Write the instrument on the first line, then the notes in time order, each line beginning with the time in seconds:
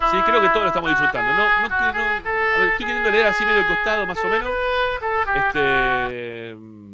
oboe
0.00 E4
0.85 F#4
1.15 G#4
1.69 F#4
1.92 G#4
2.24 A4
2.80 G#4
4.15 A4
4.44 B4
5.01 A4
5.26 G4
5.53 F#4